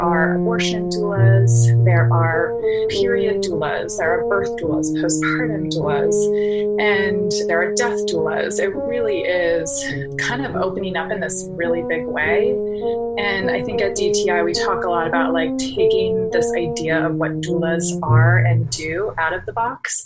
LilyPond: \new Staff \with { instrumentName = "tuba" } { \time 4/4 \tempo 4 = 103 f2 ais,2 | ais8 a8 g4 gis4 ais4 | dis2 gis2~ | gis2. cis'4~ |
cis'4 cis4 fis2 | b4 gis4 ais4 b8 ais8 | gis4 ais4 c'4 a4 | ais4 dis4 f4 ais,4 | }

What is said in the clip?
are abortion doulas, there are period doulas, there are birth doulas, postpartum doulas, and there are death doulas. It really is kind of opening up in this really big way. And I think at DTI, we talk a lot about like taking this idea of what doulas are and do out of the box